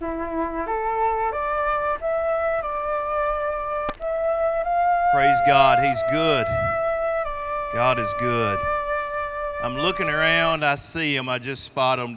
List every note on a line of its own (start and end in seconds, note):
0.00 0.66 E4
0.66 1.32 A4
1.32 1.98 D5
2.00 2.62 E5
2.62 3.94 D5
3.99 4.63 E5
4.63 5.93 F5
5.93 7.24 E5
7.24 10.54 D5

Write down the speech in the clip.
Praise God, He's good. God is good. I'm looking around, I see him, I just spot him.